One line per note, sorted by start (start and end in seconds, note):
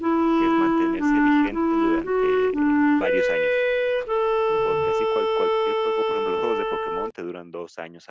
0.00 0.98 E4
0.98 1.48 D4
1.51 2.02 E4
2.03 2.52 F#4
2.52 3.01 D4
3.01 4.03 B4
4.06 7.10 A4